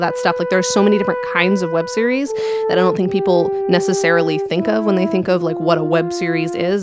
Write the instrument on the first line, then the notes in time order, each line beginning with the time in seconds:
horn
0.00 B4
2.26 A4
3.00 G4
4.49 E4
5.26 F4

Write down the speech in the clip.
that stuff. Like there's so many different kinds of web series that I don't think people necessarily think of when they think of like what a web series is.